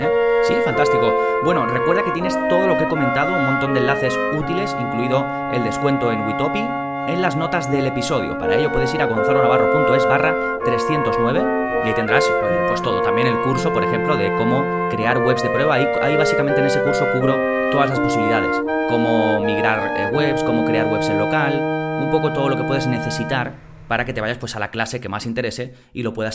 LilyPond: <<
  \new Staff \with { instrumentName = "trumpet" } { \time 4/4 \tempo 4 = 82 f''2 cis''4 dis''4 | f''4 dis''4 f''2~ | f''2.~ f''8 fis''8~ | fis''8 f''2 cis''4 dis''8~ |
dis''8 f''8 dis''8 cis''4 c''4.~ | c''8 d''8 dis''8 f''4 g''8 f''8 dis''8~ | dis''8 f''4 g''4 gis''4 g''8~ | g''1 | }
  \new Staff \with { instrumentName = "horn" } { \time 4/4 cis''4 c''4 ais'4 gis'4~ | gis'1~ | gis'2.~ gis'8 ais'8~ | ais'8 c''2 ais'4 a'8 |
ais'8 c''4 ais'4 a'4.~ | a'8 ais'8 c''8 d''2 c''8~ | c''8 ais'2.~ ais'8~ | ais'1 | }
  \new Staff \with { instrumentName = "trombone" } { \time 4/4 ais'4 f'2 dis'4 | cis'4. c'8 cis'2~ | cis'1~ | cis'8 c'2 f'4 fis'8~ |
fis'8 f'2.~ f'8~ | f'4. ais'4 b'4 g'8~ | g'8 f'4 dis'4. d'8 dis'8~ | dis'1 | }
  \new Staff \with { instrumentName = "tuba" } { \time 4/4 ais4 a4 ais4 c'4 | cis'4 gis4 cis2~ | cis2~ cis8 cis'4 ais8~ | ais8 a2 ais4 c'8 |
ais8 a8 f8 ais4 f4.~ | f8 ais4. gis8 g4 c'8~ | c'8 d'4 dis'4 ais4 dis8~ | dis1 | }
>>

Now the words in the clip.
¿eh? Sí, fantástico. Bueno, recuerda que tienes todo lo que he comentado, un montón de enlaces útiles, incluido el descuento en Witopi, en las notas del episodio. Para ello puedes ir a gonzalonavarro.es barra 309 y ahí tendrás pues, pues, todo. También el curso, por ejemplo, de cómo crear webs de prueba. Ahí, ahí básicamente en ese curso cubro todas las posibilidades. Cómo migrar eh, webs, cómo crear webs en local, un poco todo lo que puedes necesitar para que te vayas pues a la clase que más interese y lo puedas